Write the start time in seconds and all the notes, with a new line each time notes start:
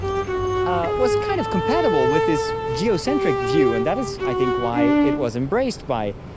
0.00 G4
0.27 F#4
0.84 G#4
1.37 A4
3.04 G4
4.19 F#4
4.72 D4